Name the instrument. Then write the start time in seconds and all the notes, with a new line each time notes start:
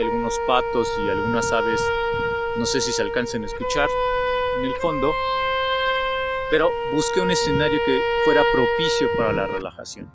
oboe
0.00 A#4
3.59 B4
4.79 C5
6.60 A#4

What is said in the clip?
algunos patos y algunas aves, no sé si se alcancen a escuchar en el fondo pero busqué un escenario que fuera propicio para la relajación.